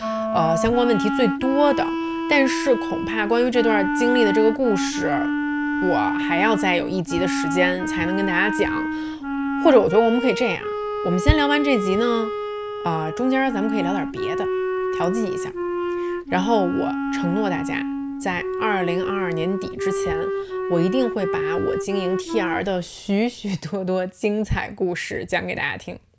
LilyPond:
\new Staff \with { instrumentName = "clarinet" } { \time 4/4 \tempo 4 = 85 a4 cis'4 e'2~ | e'4 d'4. cis'8 d'4~ | d'2 cis'4 dis'4~ | dis'4 cis'4 ais'4 gis'4~ |
gis'2. cis'4 | fis'2 f'4 cis'4~ | cis'2 fis'2 | g'4 fis'4 g'4 fis'8 e'8 | }